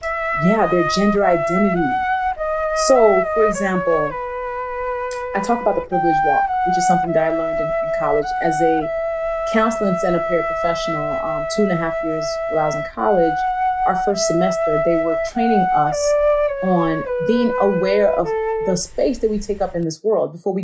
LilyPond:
\new Staff \with { instrumentName = "flute" } { \time 4/4 \tempo 4 = 102 e''4 dis''4 e''4 fis''4 | dis''4 e''8 dis''8 cis''4 b'4~ | b'2 g''4 fis''4 | e''2 fis''4 e''4~ |
e''1~ | e''2 fis''2 | e''2 fis''4 d''4 | cis''4 b'2 a'4 | }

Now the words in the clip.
yeah, their gender identity. So, for example, I talk about the privilege walk, which is something that I learned in, in college as a counseling center paraprofessional. Um, two and a half years while I was in college, our first semester, they were training us on being aware of the space that we take up in this world before we